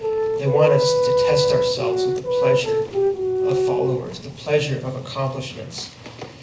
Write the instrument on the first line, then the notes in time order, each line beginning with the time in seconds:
horn
0.00 A4
0.44 B4
1.77 F#4
2.24 B4
2.64 A4
2.92 G4
3.14 F#4